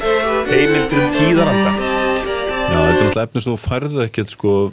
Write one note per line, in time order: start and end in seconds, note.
0.00 0.45 A3
0.00 0.23 A4
0.00 0.25 C5
0.00 0.45 E5
0.23 0.44 G4
0.23 0.47 B4
0.44 0.67 D4
0.44 0.65 F#4
0.44 0.89 A4
0.44 0.90 F#5
0.65 0.90 C4
0.65 0.87 E4
0.89 1.13 B3
0.89 1.33 D4
0.89 1.11 B4
0.89 1.11 G5
1.11 1.34 A3
1.11 1.33 C5
1.11 1.33 A5
1.33 1.77 G3
1.33 2.68 G4
1.33 1.79 D5
1.33 1.80 A#5
1.77 2.22 C4
1.77 2.24 D#5
1.77 2.25 A5
2.25 2.47 A#3
2.25 2.91 D5
2.25 2.48 A#5
2.48 2.71 C4
2.48 3.14 A5
2.68 3.14 D4
2.68 3.13 F#4
2.91 3.13 C5